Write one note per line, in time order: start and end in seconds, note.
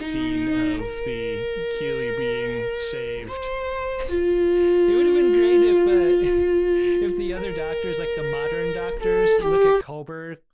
0.00 0.78 D#4
0.78 3.25 A#4
3.28 4.08 C5
4.08 7.35 F4
7.35 9.00 A#4
9.00 9.41 A4
9.41 9.81 G4